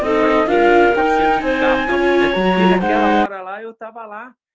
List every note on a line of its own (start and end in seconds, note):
0.00 0.46 C4
0.00 0.47 D#4
0.00 0.48 A4
0.00 0.47 D#5
0.46 0.93 D4
0.46 0.93 F4
0.46 1.41 A#4
0.46 0.94 F5
0.95 1.41 D#4
0.95 1.87 D#4
0.95 1.40 G5
1.40 1.87 C4
1.40 1.87 C5
1.40 2.33 G#5
1.87 2.35 C#4
1.87 2.32 F4
1.87 2.79 C#5
2.32 2.81 F#3
2.32 2.56 F#4
2.32 2.79 A#5
2.57 2.80 F4
2.79 3.26 G#3
2.79 3.26 D#4
2.79 3.25 C5
2.79 3.26 F#5